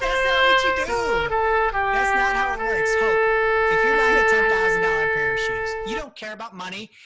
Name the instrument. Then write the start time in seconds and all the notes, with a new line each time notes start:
oboe
0.00 C5
0.88 A#4
1.29 A4
1.72 G4
2.57 A4